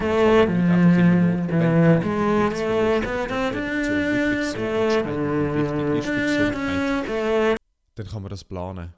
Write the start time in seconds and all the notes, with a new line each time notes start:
0.00 A3
0.47 F3
1.51 E3
2.03 G#3
2.52 A3
3.04 B3
3.29 C4
3.53 D4
4.56 A3
5.04 D3
6.04 D4
6.53 C#4
7.07 A3